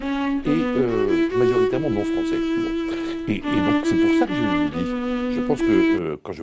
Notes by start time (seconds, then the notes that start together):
0.00 C#4
0.45 B3
0.88 F#4
1.09 E4
1.30 F#4
1.70 E4
3.43 D4
3.83 E4
4.27 D4
4.72 B3
5.59 E4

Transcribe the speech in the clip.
et euh, majoritairement non français. Bon. Et, donc c'est pour ça que je vous dis, je pense que euh, quand je